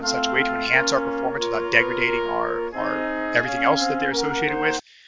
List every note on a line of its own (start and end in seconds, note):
0.00 0.68 A3
0.00 0.70 C4
0.00 1.37 F4
0.00 0.69 F5
0.70 1.70 A#3
0.70 1.37 C#4
0.70 2.74 C#5
1.37 2.73 F4
1.37 2.71 A#4
1.70 2.04 B3
2.05 2.72 A#3
2.71 3.40 C4
2.71 3.42 D#4
2.71 4.07 G#4
2.71 3.43 D#5
3.42 4.44 C#4
3.42 3.78 C#4
3.42 4.11 F5
3.78 4.11 C4
4.09 4.79 A#3
4.09 4.43 A#4
4.09 4.79 F#5
4.45 4.79 D#4
4.45 4.79 C5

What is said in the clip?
in such a way to enhance our performance without degrading our our everything else that they're associated with?